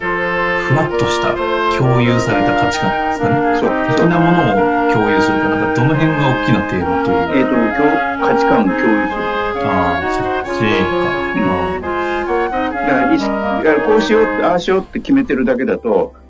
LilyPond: <<
  \new Staff \with { instrumentName = "flute" } { \time 4/4 \tempo 4 = 132 c''2 d''4 c''4 | d''8 dis''8 f''4 g''4 f''4 | dis''4 f''2 g''4~ | g''4 gis''2 g''8 f''8 |
dis''4 f''4 g''4 gis''4~ | gis''4 f''4 fis''4 gis''4~ | gis''4 ais''4 gis''4 fis''4 | f''4 dis''4 cis''4 c''4 | }
  \new Staff \with { instrumentName = "oboe" } { \time 4/4 a'2 ais'4 c''4 | ais'2.~ ais'8 gis'8 | g'4 c''4 ais'2~ | ais'4 c''2 ais'4~ |
ais'8 gis'4. ais'4 gis'4 | c''4 cis''4. c''8 cis''4~ | cis''2 c''4 cis''8 dis''8 | gis'4 ais'4 gis'8 g'8 gis'4 | }
  \new Staff \with { instrumentName = "clarinet" } { \time 4/4 f'1~ | f'2 dis'4 d'4 | dis'2 d'4 dis'4~ | dis'2. cis'4 |
dis'4 cis'2 dis'4 | gis'2 fis'4 f'4~ | f'4 fis'4 f'4. dis'8 | cis'4. ais8 dis'2 | }
  \new Staff \with { instrumentName = "bassoon" } { \time 4/4 f2 ais4 a4 | ais8 c'8 d'4 dis'4 ais4 | c'8 ais8 gis4 ais4 dis4~ | dis4 gis2 ais4 |
c'4 cis'4 ais4 c'4 | gis4 cis'4 dis'4 cis8 dis8 | f8 cis8 fis4 gis4 ais8 c'8 | cis'4 g4 dis4 gis4 | }
>>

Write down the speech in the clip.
ふわっとした共有された価値観なんですかね。そう。的なものを共有するか、なんかどの辺が大きなテーマという。えっ、ー、と、価値観を共有すること。ああ、そっちか。うん、あだから意識、こうしようって、ああしようって決めてるだけだと、